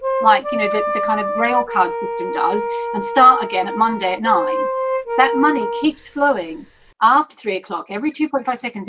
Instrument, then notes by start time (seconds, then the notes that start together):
saxophone
0.00 C5
0.42 D5
1.66 A#4
4.23 C5
5.04 A#4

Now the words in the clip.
like, you know, the, the kind of rail card system does, and start again at Monday at nine. That money keeps flowing after three o'clock every 2.5 seconds.